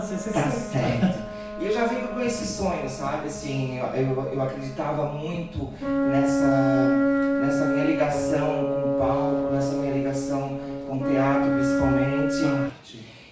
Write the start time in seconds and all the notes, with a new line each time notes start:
0.00 G#3
5.80 C#4
8.07 C#3
10.98 C#4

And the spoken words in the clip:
cê, cê, Tá cê. certo. E eu já vim com esse sonho, sabe? Assim, eu, eu, eu acreditava muito nessa, nessa minha ligação com o palco, nessa minha ligação com o teatro, principalmente. Arte.